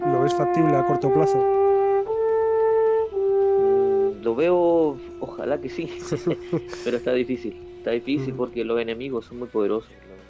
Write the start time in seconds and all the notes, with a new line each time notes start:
0.00 F4
1.02 G4
2.06 A4
3.11 G4
4.14 F4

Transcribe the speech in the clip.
lo veis factible a corto plazo? Mm, lo veo, ojalá que sí, pero está difícil. Está difícil porque los enemigos son muy poderosos.